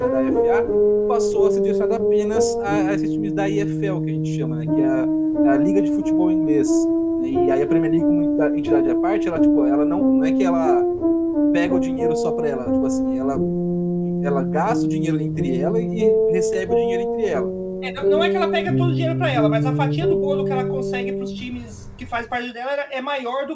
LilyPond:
\new Staff \with { instrumentName = "tuba" } { \time 4/4 \tempo 4 = 90 c'8 ais8 gis4 g4 gis8 ais8 | dis2. dis'4 | d'4 dis'4 e'4 f'8 e'8 | d'4 e'4 d'4 c'4 |
f'8 e'8 d'8 c'8 ais4 c'4 | f2 dis4 f4 | a4 ais4 fis4 g4 | c4 d4 g2 | }